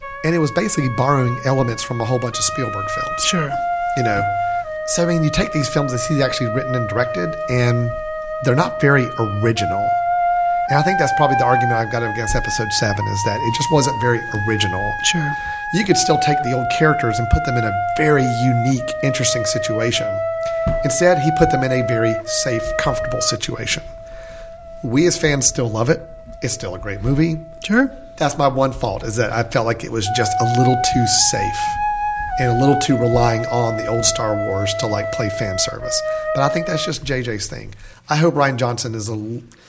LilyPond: \new Staff \with { instrumentName = "flute" } { \time 4/4 \tempo 4 = 52 cis''2 dis''4 f''4 | dis''1~ | dis''16 f''4 g''4 gis''4 ais''8.~ | ais''16 gis''4. fis''8 f''4.~ f''16~ |
f''16 dis''4 e''4 fis''8 e''8 dis''8.~ | dis''16 e''2.~ e''8.~ | e''2 fis''4 gis''4 | fis''8 e''2~ e''8 dis''4 | }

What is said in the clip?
and it was basically borrowing elements from a whole bunch of Spielberg films Sure. you know. So I mean, you take these films that he's actually written and directed, and they're not very original. And I think that's probably the argument I've got against episode seven is that it just wasn't very original. Sure. You could still take the old characters and put them in a very unique, interesting situation. Instead, he put them in a very safe, comfortable situation. We as fans still love it. It's still a great movie. Sure. That's my one fault is that I felt like it was just a little too safe and a little too relying on the old Star Wars to like play fan service. But I think that's just JJ's thing. I hope Rian Johnson is a